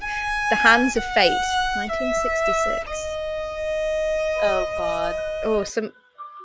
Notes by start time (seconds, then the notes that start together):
0.00 G#5
0.95 F#5
1.88 E5
2.86 D#5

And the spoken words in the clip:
the Hands of Fate, 1966. Oh God. Oh, some.